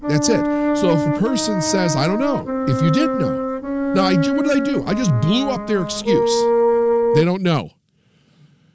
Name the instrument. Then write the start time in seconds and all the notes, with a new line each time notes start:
bassoon
0.00 D4
1.23 D#4
2.44 C4
3.61 C#4
4.85 G#3
6.04 A#3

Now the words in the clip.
That's it. So if a person says, I don't know, if you did know, now I, what did I do? I just blew up their excuse. They don't know.